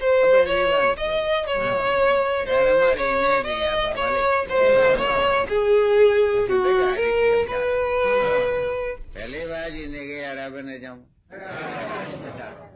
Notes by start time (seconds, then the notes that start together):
0.00 C5
0.46 C#5
0.97 D#5
1.46 C#5
2.46 C5
2.97 C#5
3.44 D#5
3.96 C#5
4.49 C5
4.96 C#5
5.48 G#4
6.49 F#4
6.96 A#4
7.47 B4